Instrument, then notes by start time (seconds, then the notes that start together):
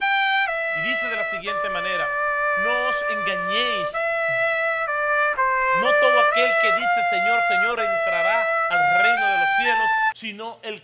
trumpet
0.00 G5
0.47 E5
1.45 D5
3.93 E5
4.87 D5
5.37 C5
5.84 D5
6.31 E5
6.79 F5
7.77 E5
8.71 F5
9.17 G5
9.64 A5